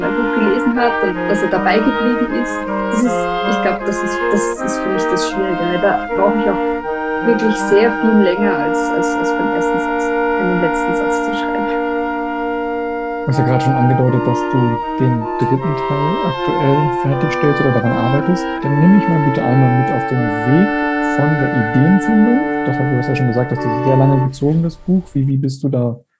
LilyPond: <<
  \new Staff \with { instrumentName = "flute" } { \time 4/4 \tempo 4 = 79 ais'2 dis''4 c''4 | f''4 c''4 dis''4 f''4~ | f''4 g''2 f''4~ | f''1~ |
f''4. g''4 ais''4. | a''8 ais''4 a''4 g''4.~ | g''8 a''4 g''4 fis''4.~ | fis''2. a''4 | }
  \new Staff \with { instrumentName = "oboe" } { \time 4/4 f'4 g'8 gis'8 ais'4 gis'8 ais'8 | c''4 gis'4 g'4 c''4 | ais'1~ | ais'1~ |
ais'1~ | ais'8 c''2 d''4 c''8 | ais'8 a'2.~ a'8~ | a'1 | }
  \new Staff \with { instrumentName = "clarinet" } { \time 4/4 d'4 dis'2. | gis'4 f'4 dis'2 | d'4 dis'2 d'4~ | d'1~ |
d'4. dis'4 f'4 dis'8 | f'8 g'4 f'2 e'8~ | e'2~ e'8 d'4.~ | d'2. fis'4 | }
  \new Staff \with { instrumentName = "bassoon" } { \time 4/4 ais4 dis8 f8 g8 dis8 gis8 g8 | f8 g8 gis8 ais8 c'8 ais8 gis4 | ais4 dis8 f8 g8 dis8 ais4~ | ais1~ |
ais4. dis'4 d'4 dis'8~ | dis'8 e'4 f'4 b4 c'8~ | c'8 cis'2 d'4.~ | d'4 d2 d'4 | }
>>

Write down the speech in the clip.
mein Buch gelesen hat und dass er dabei geblieben ist. Das ist, ich glaube, das ist, das ist für mich das Schwierigere. Da brauche ich auch wirklich sehr viel länger als, als, als beim ersten Satz, einen letzten Satz zu schreiben. Du hast ja gerade schon angedeutet, dass du den dritten Teil aktuell fertigstellst oder daran arbeitest. Dann nimm mich mal bitte einmal mit auf den Weg von der Ideenfindung. Das hat, du hast ja schon gesagt, dass das sehr lange gezogen, das Buch. Wie, wie bist du da